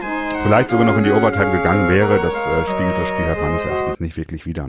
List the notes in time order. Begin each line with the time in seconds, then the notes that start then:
0.00 G#3 D#4 C5 G#5
0.34 F#5
0.67 C#4 F4 G#4 F5
1.02 F#4 F#5
1.32 G#4 C#5 F5
1.68 C4
1.97 A#3 A#4 F#5
2.30 G#3 F5
2.66 F#3 D#5
3.31 G#3 G#4 C5
3.64 F#4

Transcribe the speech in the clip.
vielleicht sogar noch in die Overtime gegangen wäre, das äh, spiegelt das Spiel halt meines Erachtens nicht wirklich wieder.